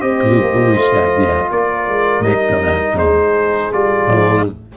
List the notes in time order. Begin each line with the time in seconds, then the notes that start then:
0.00 C4 G4 C5 D#5
0.41 A#3
0.76 A3 F4
1.50 A#3 A#4 D5
1.88 G#3
2.21 G3 D#4 D#5
2.95 G#3 G#4 C5
3.72 G3 F4 D5
4.09 F3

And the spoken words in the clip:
klub újságját megtaláltam, ahol,